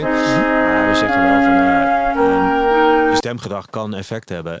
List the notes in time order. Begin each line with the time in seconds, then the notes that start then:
0.00 C4 D#4 G#4 D#5
1.07 C#4 F5
2.15 A#3 A#4 G5
2.69 D#4